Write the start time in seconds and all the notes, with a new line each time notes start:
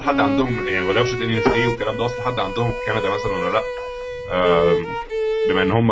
0.04 C#4
0.44 F#4
1.32 A#4
1.77 B4
4.42 A4
4.83 A#4
5.09 A4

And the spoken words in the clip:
لحد عندهم يعني ودوشه NSA والكلام ده وصل لحد عندهم في كندا مثلا ولا لأ؟ بما إن هم